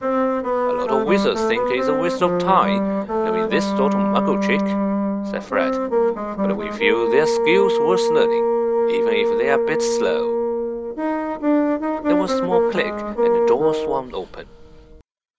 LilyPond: \new Staff \with { instrumentName = "bassoon" } { \time 4/4 \tempo 4 = 137 c'4 b4 a8 g8 a8 b8 | c'4 f4 g4 a4 | g1~ | g8 c'4 ais8 gis8 g8 gis8 ais8~ |
ais1~ | ais1~ | ais4 dis'4 d'4 dis'8 d'8 | c'8 ais8 gis4 ais4 dis4 | }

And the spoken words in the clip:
A lot of wizards think it's a waste of time knowing this sort of muggle trick, said Fred but we feel their skills worth learning, even if they are a bit slow. There was a small click and the door swung open.